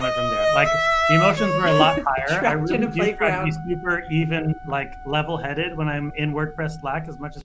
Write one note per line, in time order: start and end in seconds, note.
0.00 0.65 D#5
0.65 1.32 E5
1.36 2.03 C#5
2.03 7.41 F#5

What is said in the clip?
went from there. Like the emotions were a lot higher. I really do try to be super even, like level headed when I'm in WordPress Slack as much as